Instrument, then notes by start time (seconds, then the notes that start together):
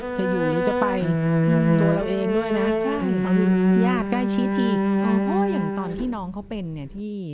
cello
0.00 B3
1.00 E3
1.99 A3
3.00 F#3
3.98 G3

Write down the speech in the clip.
จะอยู่หรือจะไปอืมตัวเราเองด้วยนะ ใช่เอาญาติใกล้ชิดอีกเออเพราะว่าอย่างตอนที่น้องเขาเป็นเนี่ยที่